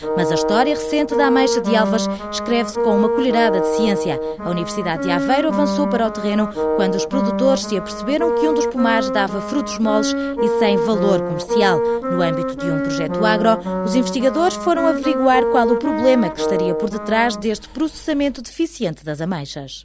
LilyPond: \new Staff \with { instrumentName = "bassoon" } { \time 4/4 \tempo 4 = 110 dis2 ais4 g4 | gis4 ais4 dis2 | gis4 cis'4 g4 gis4 | dis4 g4 gis4 ais4 |
c'4 gis4 cis'4 ais4 | f4 ais4 c'4 cis'4 | f4 fis4 gis4 cis'8 c'8 | ais4 dis'4 dis4 gis4 | }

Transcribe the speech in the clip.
Mas a história recente da ameixa de Elvas escreve-se com uma colherada de ciência. A Universidade de Aveiro avançou para o terreno quando os produtores se aperceberam que um dos pomares dava frutos moles e sem valor comercial. No âmbito de um projeto agro, os investigadores foram averiguar qual o problema que estaria por detrás deste processamento deficiente das ameixas.